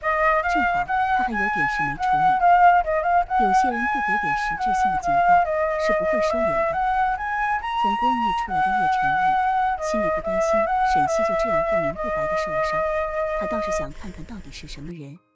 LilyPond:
\new Staff \with { instrumentName = "flute" } { \time 4/4 \tempo 4 = 138 dis''4 f''4 fis''4 gis''4~ | gis''8 fis''4 f''4 dis''8 f''8 fis''8~ | fis''8 gis''2 fis''4 f''8~ | f''8 dis''2 e''4 fis''8~ |
fis''8 gis''4 ais''2 fis''8~ | fis''2~ fis''8 dis''4 e''8~ | e''8 fis''4 e''2 dis''8~ | dis''1 | }